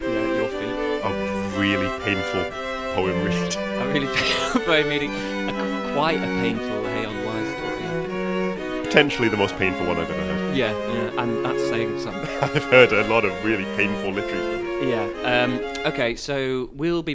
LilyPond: <<
  \new Staff \with { instrumentName = "violin" } { \time 4/4 \tempo 4 = 119 c''4 d''2 e''4 | f''4 e''4 d''2 | e''4 fis''4 g''8 fis''8 e''4 | fis''4 dis''8 e''8 fis''2 |
cis''4 dis''8 f''8 fis''4 f''4 | dis''2 cis''2 | f''2. dis''4 | f''4 cis''4 dis''4 f''4 | }
  \new Staff \with { instrumentName = "violin" } { \time 4/4 g'4. a'8 b'4 c''4 | d''4 c''2 b'4 | c''8 b'8 a'4 b'2 | ais'4 fis'4 b'2 |
ais'4 fis'8 gis'8 ais'8 dis''8 cis''4~ | cis''4 c''4 gis'2 | cis''1 | c''4 ais'4 gis'2 | }
  \new Staff \with { instrumentName = "viola" } { \time 4/4 e'4 d'4 g'2~ | g'2 a'4 g'4~ | g'4 d'2 cis'8 b8 | cis'4 b8 cis'8 dis'8 e'8 fis'4~ |
fis'4 dis'4 cis'2 | ais'4 gis'8 fis'8 f'2 | gis'2 ais'2 | f'2 dis'4 cis'4 | }
  \new Staff \with { instrumentName = "cello" } { \time 4/4 c'4 b4 g4 c'4 | b4 c'4 f4 g4 | c'4 d'4 g2 | fis4 b4 b,8 cis8 dis8 e8 |
fis4 b4 ais4 gis4 | fis4 gis4 cis2 | cis'4. c'8 ais8 gis8 g4 | a4 ais4 c'4 cis'4 | }
>>